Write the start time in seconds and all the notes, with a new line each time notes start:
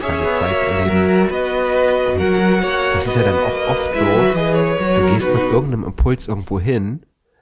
0.00 C#4 G#4 C#5 E5
0.23 B3
0.44 A#3 F#4
0.85 F#3 A#4
1.29 B3 B4 D#5
2.17 F#3 A#4 F#5
2.61 A#3 C#5
3.05 B3 B4 D#5
3.48 A#3
3.93 G#3 E4 E5
4.13 F#3 F#4
4.33 E3 G#4 D#5
4.54 C#5
4.79 F#3 F#4
5.00 A#4
5.11 E4
5.20 B2 D#4 F#4 B4